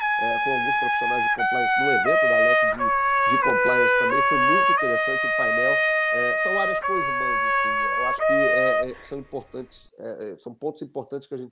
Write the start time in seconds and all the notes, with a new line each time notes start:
0.00 G#5
1.38 F#5
2.05 D#5
2.78 C#5
3.42 B4
4.09 C#5
4.77 D#5
6.82 C#5
8.19 D#5